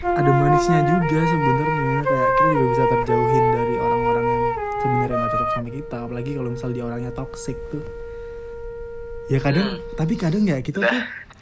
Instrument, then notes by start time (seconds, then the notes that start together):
flute
0.02 F4
1.00 A#4
2.05 C5
2.54 A#4
3.07 A4
3.55 A#4
4.56 G#4
5.09 D#5
5.60 A#4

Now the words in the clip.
ada manisnya juga sebenarnya kayak kita juga bisa terjauhin dari orang-orang yang sebenarnya nggak cocok sama kita apalagi kalau misal dia orangnya toxic tuh. Ya kadang tapi kadang ya kita tuh